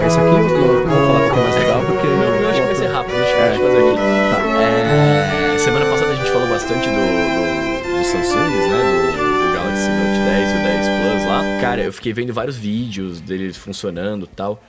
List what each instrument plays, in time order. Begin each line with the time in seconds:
0.00 double bass E3, horn E4, viola G#4, violin B4
0.43 horn B3, viola F#4
0.65 double bass D#3
0.87 double bass C#3, horn E4, viola G#4, violin C#5
1.12 viola A#4
1.31 double bass B2, horn F#4, viola B4, violin D#5
1.76 double bass F#3, viola A#4, violin C#5
3.08 double bass B3, viola B4, violin D5
3.52 horn D4, viola F#4, violin B4
3.76 double bass A3
3.95 double bass G3, viola B4, violin E5
4.39 double bass A3, horn C#4, viola A4
4.84 double bass D3, horn D4, violin F#5
5.29 double bass D4, horn A4, viola D5
5.74 double bass C4
6.16 double bass B3, horn G4, violin G5
6.42 horn F4
6.60 double bass C4, horn E4, viola C5
7.83 horn F4, double bass F4, violin A5
8.06 double bass E4
8.28 double bass D4, viola D5
8.48 horn G4, viola B4
8.71 double bass C4, viola E5
9.12 double bass D4, horn F#4, viola D5
9.39 violin G5
9.57 double bass G3, horn D4, viola B4